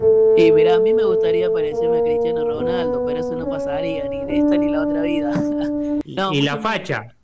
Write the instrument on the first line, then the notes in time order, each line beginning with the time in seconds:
tuba
0.00 A3
1.71 A#3
2.58 B3
3.42 C#4
4.28 D4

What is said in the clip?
Y mira, a mí me gustaría parecerme a Cristiano Ronaldo, pero eso no pasaría ni en esta ni en la otra vida. no, y la facha.